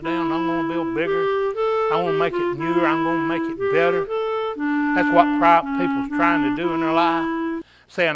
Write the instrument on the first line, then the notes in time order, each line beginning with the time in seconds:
clarinet
0.02 E4
1.03 G4
1.54 A4
2.04 G4
2.30 F4
2.57 E4
3.57 G4
4.06 A4
4.56 D4
5.61 C#4
6.08 D4
6.60 E4